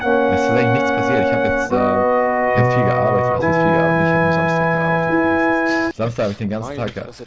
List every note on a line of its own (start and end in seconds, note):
0.00 1.69 A#3
0.00 1.70 C#4
0.00 1.71 C#5
0.00 1.69 F#5
1.69 2.54 B3
1.69 3.39 F#4
1.69 5.91 B4
1.69 3.40 D#5
2.55 3.39 B2
3.39 5.08 E3
3.39 5.91 E4
3.39 5.91 G#5
5.08 5.91 E4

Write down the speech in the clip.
Es ist tatsächlich nichts passiert. Ich habe jetzt, äh, ich habe viel gearbeitet. Was heißt viel gearbeitet? Ich habe nur Samstag gearbeitet, vergiss es. Samstag habe ich den ganzen Meine Tag gearbeitet.